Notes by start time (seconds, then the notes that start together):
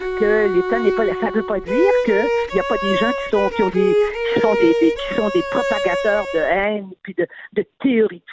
0.00 F#4
1.66 B4
2.06 A#4
2.49 C#5
3.32 B4
3.51 A#4
3.74 G#4
4.13 A#4
4.95 C#5